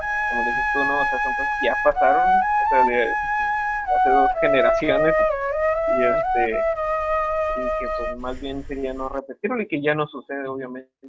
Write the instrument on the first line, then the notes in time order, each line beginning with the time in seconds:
flute
0.00 G#5
1.93 F#5
2.41 G#5
2.65 A5
2.89 G#5
3.85 F#5
4.34 E5
4.84 D#5
5.29 C#5
5.52 D#5
5.74 E5
6.22 F#5
6.51 E5
6.75 D#5